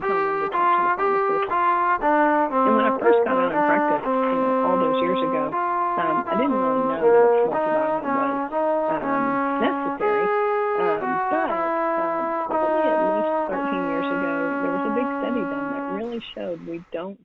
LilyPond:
\new Staff \with { instrumentName = "trombone" } { \time 4/4 \tempo 4 = 120 g'4 f'4 g'4 f'4 | d'4 c'4 ais8 c'8 d'4 | c'2. f'4~ | f'8 e'8 c'4 ais4 dis'4 |
cis'4 dis'4 cis'2 | gis'2 fis'4 e'4~ | e'4 dis'2 cis'4~ | cis'1 | }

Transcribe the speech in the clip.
telling them to talk to the pharmacist. And when I first got out in practice, you know, all those years ago, um, I didn't really know that a multivitamin was um, necessary. Um, but um, probably at least 13 years ago, there was a big study done that really showed we don't